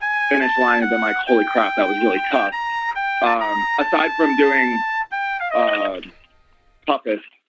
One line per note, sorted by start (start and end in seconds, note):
0.00 0.41 G#5
0.41 0.81 A5
0.81 1.24 F#5
1.26 2.51 G5
2.51 2.94 A#5
2.95 3.25 G5
3.25 3.36 A5
3.40 3.80 A#5
3.80 5.07 A5
5.10 5.39 G5
5.39 5.50 F5
5.50 5.93 D#5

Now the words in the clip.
finish line and been like, holy crap, that was really tough. Um, aside from doing uh, toughest